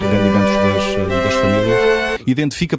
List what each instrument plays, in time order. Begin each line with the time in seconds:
0.00 cello G3, viola G4, violin B4 D5
1.08 cello C4, violin C5 E5
1.64 cello A3, viola A4, violin F#5